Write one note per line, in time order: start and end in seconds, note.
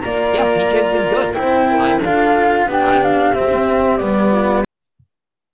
0.00 1.36 A#3
0.00 1.34 F4
0.00 1.36 D5
0.00 1.32 A#5
1.34 2.02 C4
1.34 1.99 E4
1.34 1.70 C5
1.34 2.00 G5
1.70 2.00 A#4
2.00 2.65 D4
2.00 2.69 F4
2.00 2.66 A4
2.00 2.69 F5
2.65 3.31 B3
2.65 3.33 D4
2.65 4.31 G4
2.65 3.03 G5
3.03 3.33 F5
3.33 3.99 C4
3.33 4.00 C4
3.33 3.97 E5
3.97 4.65 G3
3.97 4.65 B3
3.97 4.63 D5
4.31 4.64 F4